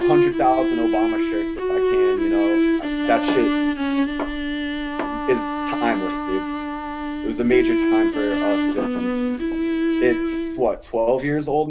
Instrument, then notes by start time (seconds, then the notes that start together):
viola
0.00 F4
0.31 E4
1.58 F#4
2.18 E4
2.82 D4
3.76 C#4
4.06 D4
7.50 E4
8.12 D4
8.76 B3
9.39 E4